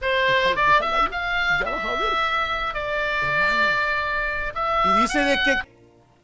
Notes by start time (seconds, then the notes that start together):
0.01 C5
0.56 D5
0.81 E5
1.11 F5
1.65 E5
2.74 D5
4.55 E5
5.08 F#5